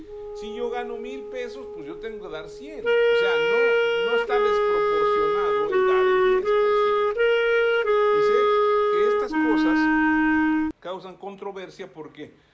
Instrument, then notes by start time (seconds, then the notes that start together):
clarinet
0.00 G#4
2.83 A#4
4.27 G#4
5.69 F#4
6.41 G#4
7.15 A#4
7.84 G#4
9.30 D#4